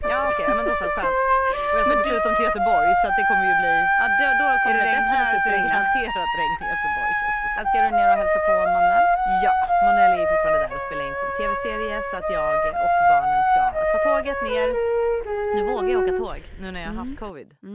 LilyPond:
\new Staff \with { instrumentName = "flute" } { \time 4/4 \tempo 4 = 118 d''2 c''4 d''4 | dis''4 f''4 g''2~ | g''1 | ais''4 gis''2 g''8 f''8 |
dis''4 f''4 fis''4 f''4 | dis''4 cis''2. | dis''4 f''4 fis''4 dis''4 | cis''8 b'8 ais'4 gis'4 fis'4 | }